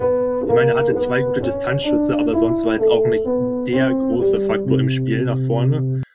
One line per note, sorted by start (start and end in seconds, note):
0.00 0.45 B3
0.48 0.94 A#3
0.95 1.41 B3
1.41 1.84 C#4
1.84 2.30 D4
2.33 2.79 E4
2.79 3.25 A3
3.25 3.71 B3
3.73 4.19 C4
4.19 4.65 G3
4.65 6.03 C3